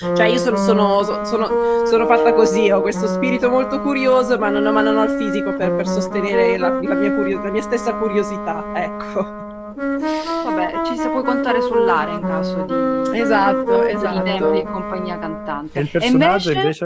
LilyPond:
\new Staff \with { instrumentName = "bassoon" } { \time 4/4 \tempo 4 = 123 f4 g4 gis4 ais4 | dis2 fis4 gis4~ | gis4 cis'2~ cis'8 f8 | fis8 gis8 ais8 c'8 cis'4 gis4~ |
gis1 | cis'8 dis'8 e'8 dis'8 e'8 dis'8 cis'8 b8 | ais8 gis8 fis4 c'4 cis'8 c'8 | ais8 gis8 fis8 dis8 gis2 | }